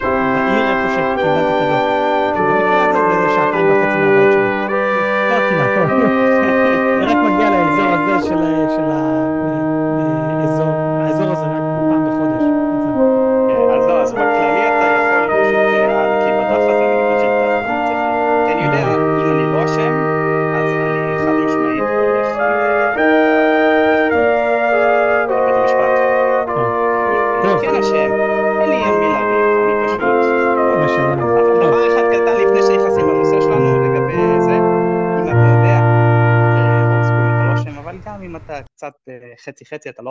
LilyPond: <<
  \new Staff \with { instrumentName = "trumpet" } { \time 4/4 \tempo 4 = 51 c''4 g''4 d''8 c''8 b'4 | d''4 dis''4 f''4 g''4~ | g''1 | f''4 dis''8 f''2~ f''8 |
dis''2. f''8 g''8~ | g''8 f''4 dis''4 d''4 dis''8~ | dis''8 c''4 f''8 dis''8 d''4. | c''2 ais'2 | }
  \new Staff \with { instrumentName = "horn" } { \time 4/4 g'2 a'4 g'4 | b'4 c''4 ais'2~ | ais'2. c''4 | ais'2 c''4 ais'4~ |
ais'2~ ais'8 c''8 d''8 dis''8~ | dis''8 d''4 c''4 ais'4.~ | ais'8 gis'4 f'2 g'8~ | g'4 f'2. | }
  \new Staff \with { instrumentName = "trombone" } { \time 4/4 e'4 d'2. | g'2 f'4 dis'4~ | dis'1 | d'4 dis'2 d'4 |
g'2~ g'8 gis'4 ais'8~ | ais'4 gis'8 fis'4 f'4 dis'8~ | dis'4. c'4 ais4.~ | ais4 a4 d'2 | }
  \new Staff \with { instrumentName = "tuba" } { \time 4/4 c'4 b4 fis4 g4~ | g4 c'4 d'4 dis'4 | dis2 dis'8 d'8 c'8 ais8 | gis4 g4 gis4 ais4 |
dis2 dis'8 gis4 dis'8~ | dis'8 ais2~ ais8 gis8 g8~ | g8 gis4 a4 ais4 g8 | dis8 c8 f4 ais,2 | }
>>